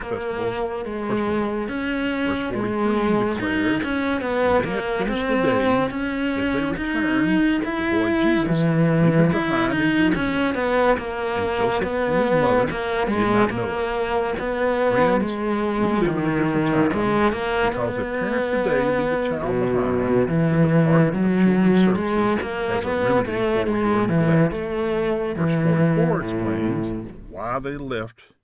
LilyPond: \new Staff \with { instrumentName = "cello" } { \time 4/4 \tempo 4 = 71 ais4 gis4 cis'4 gis4 | dis'8 cis'8 b8 ais8 c'4 cis'4 | dis'4 e'4 e4 e'8 dis'8 | cis'8 b8 ais4 b4 ais8 gis8 |
ais4 b4 gis4 dis4 | gis8 ais8 b2 b,4 | e4 fis4 gis8 ais8 b8 a8 | gis8 e8 a4 e4 a,4 | }